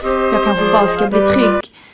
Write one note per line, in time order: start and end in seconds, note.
0.00 0.53 C4
0.00 0.55 G4
0.00 1.10 C5
0.00 0.54 D#5
0.53 1.07 F3
0.53 1.10 G#4
0.53 0.83 D5
0.84 0.96 D#5
0.96 1.09 F5
1.10 1.61 G3
1.10 1.37 G4
1.10 1.61 B4
1.10 1.61 D5
1.37 1.61 F4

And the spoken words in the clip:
jag kanske bara ska bli trygg